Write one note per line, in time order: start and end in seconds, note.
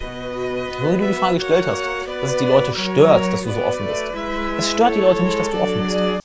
0.00 0.68 B2
0.00 4.12 F#4
0.00 1.38 B4
0.00 1.01 D#5
0.68 1.37 B3
1.01 1.35 E5
1.37 2.05 A#3
1.37 2.07 C#5
1.37 2.06 F#5
2.05 2.74 B3
2.05 2.74 B4
2.05 2.75 D5
2.74 3.43 F#3
2.74 3.43 A#4
2.74 3.45 C#5
3.43 3.77 B3
3.43 4.80 B4
3.43 4.15 D5
3.79 4.13 A3
4.12 4.82 G#3
4.12 5.50 E4
4.12 4.83 E5
4.80 5.17 A3
4.80 5.84 A4
4.80 5.52 C#5
5.17 5.51 G#3
5.52 6.20 F#3
5.52 6.20 D4
5.52 6.20 D5
5.86 6.20 G#4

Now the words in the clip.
so wie du die Frage gestellt hast, dass es die Leute stört, dass du so offen bist. Es stört die Leute nicht, dass du offen bist.